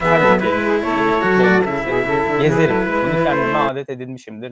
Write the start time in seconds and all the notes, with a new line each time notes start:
0.00 E3 B3 G#4 E5
0.20 F#3 A4
0.39 G#3 E4 B4
0.64 G#4
0.82 A3 A4 C#5
1.21 F#3 F#4
1.42 D5
1.64 C#3 E4 E5
1.84 B2 G#4
2.04 C#3 A4
2.26 D3
2.44 E3 G#4 B4
2.66 F#3 A4
2.86 G#3 B4
3.08 E3
3.28 A3 C5
3.49 A4